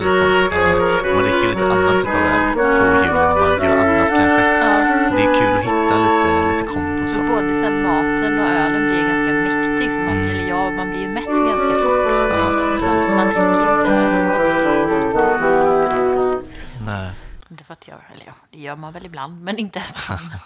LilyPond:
<<
  \new Staff \with { instrumentName = "flute" } { \time 4/4 \tempo 4 = 117 cis''1 | b'4 cis''4 d''4 e''4 | fis''2 gis''4 a''4~ | a''4 fis''2.~ |
fis''1~ | fis''2 d''2~ | d''4 cis''4 d''4 b'4~ | b'4 a'4 g'4 fis'4 | }
  \new Staff \with { instrumentName = "oboe" } { \time 4/4 ais'4 gis'8 ais'8 b'4 ais'4 | gis'4 fis'4. b'8 a'4~ | a'2 b'4 cis''4~ | cis''4 a'2.~ |
a'1~ | a'2. b'4~ | b'4 a'2 g'4~ | g'4. fis'4 e'4 dis'8 | }
  \new Staff \with { instrumentName = "clarinet" } { \time 4/4 fis'4 gis'4 fis'8 f'8 fis'4 | dis'4 cis'4 b8 g'8 fis'8 e'8 | d'2. e'4~ | e'4 d'2.~ |
d'1~ | d'2 fis'2 | e'2 d'2 | e'4. b2~ b8 | }
  \new Staff \with { instrumentName = "bassoon" } { \time 4/4 fis4 f4 cis4 fis4 | gis4 ais4 b4 cis'4 | d'4. cis'8 b4 a4~ | a4 d2.~ |
d1~ | d2 d'8 cis'8 b8 a8 | gis4 a8 g8 fis8 d8 g8 fis8 | e8 d8 cis8 dis8 e4 b,4 | }
>>